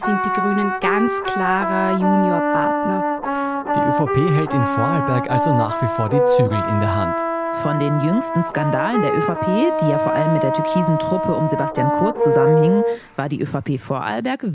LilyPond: \new Staff \with { instrumentName = "trombone" } { \time 4/4 \tempo 4 = 148 fis'2 g'4 fis'4 | e'4 d'2. | cis'4 d'4 g'4 cis'4~ | cis'4 d'4 e'4 b4 |
e'1~ | e'4 dis'4 gis'4 dis'4~ | dis'1~ | dis'4 d'4 ais2 | }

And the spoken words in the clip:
sind die Grünen ganz klarer Juniorpartner. Die ÖVP hält in Vorarlberg also nach wie vor die Zügel in der Hand. Von den jüngsten Skandalen der ÖVP, die ja vor allem mit der türkisen Truppe um Sebastian Kurz zusammenhingen, war die ÖVP Vorarlberg